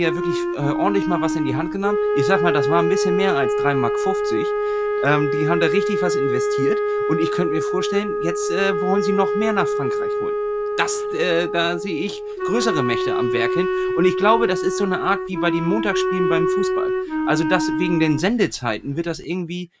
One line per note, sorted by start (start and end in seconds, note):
0.00 0.57 F4
0.57 1.75 D#4
1.79 12.36 G#4
12.36 15.30 F#4
15.31 15.88 E4
15.88 17.06 F#4
17.06 18.24 D#4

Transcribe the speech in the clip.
ja wirklich äh, ordentlich mal was in die Hand genommen. Ich sag mal, das war ein bisschen mehr als 3,50 Mark. Ähm, die haben da richtig was investiert und ich könnte mir vorstellen, jetzt äh, wollen sie noch mehr nach Frankreich holen. Das, äh, da sehe ich größere Mächte am Werken. Und ich glaube, das ist so eine Art wie bei den Montagsspielen beim Fußball. Also das wegen den Sendezeiten wird das irgendwie